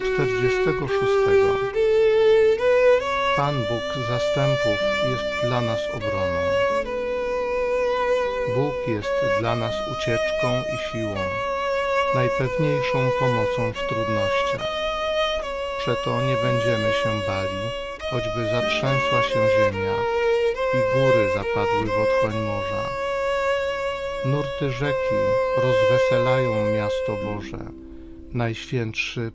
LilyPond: \new Staff \with { instrumentName = "violin" } { \time 4/4 \tempo 4 = 70 fis'4 g'4 a'4 b'8 cis''8 | d''2. cis''4 | b'2~ b'8 cis''8 dis''4~ | dis''4 cis''4. b'4. |
cis''4 dis''4 cis''2~ | cis''4 dis''4 cis''8 c''8 ais'4 | c''4 ais'8 c''8 cis''2~ | cis''4 c''2. | }